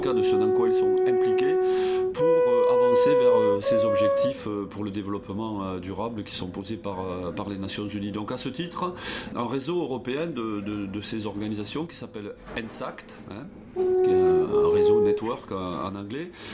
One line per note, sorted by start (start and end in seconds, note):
0.00 2.16 F#4
2.16 3.60 B4
3.62 4.35 C#5
4.35 13.74 B4
13.75 14.48 F#4
14.48 15.21 G#4